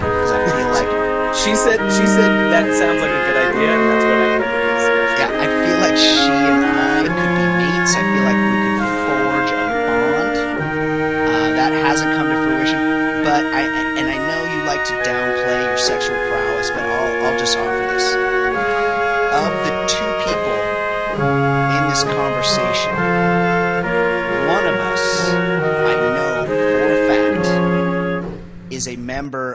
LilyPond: <<
  \new Staff \with { instrumentName = "clarinet" } { \time 4/4 \tempo 4 = 68 gis'2 dis''4 c''4 | dis''4 cis''4 dis''4 f''8 fis''8 | gis''4 ais''4 f''2 | g''2. ais''4~ |
ais''4 gis''2. | fis''4 f''4 dis''2 | f''4 dis''4 f''4 cis''4~ | cis''4 dis''4 c''4 cis''4 | }
  \new Staff \with { instrumentName = "trumpet" } { \time 4/4 dis'2 ais'4 gis'4 | c''4 ais'4 gis'2 | cis''2 c''4 ais'4~ | ais'1 |
dis''2 gis'4 cis''4~ | cis''2. c''4 | cis''4 c''2 ais'4~ | ais'2 gis'2 | }
  \new Staff \with { instrumentName = "cello" } { \time 4/4 b4 c'4 dis'4. f'8 | fis'4 f'4 dis'4 cis'8 dis'8 | f'4 dis'2 d'4 | dis'1 |
fis'2 f'2 | fis'4 gis'4 ais'4 gis'4~ | gis'2 a'4 f'4 | fis'2 dis'4 cis'4 | }
  \new Staff \with { instrumentName = "double bass" } { \time 4/4 gis2 g4 gis4 | a4 ais4 c'4 cis'4 | f4 g4 gis4 ais4 | dis2. dis'4~ |
dis'4 b2 ais4~ | ais4 gis4 fis4 gis4 | cis4 gis8 fis8 f4 ais8 gis8 | fis8 f8 dis4 gis4 f4 | }
>>